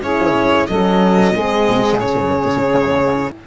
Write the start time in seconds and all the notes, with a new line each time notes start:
0.00 C#4 E4 G#4 C#5
0.66 F#3 C#4 A4 D#5
1.33 G#3 C4 G#4
1.99 C#3 C#4 C#5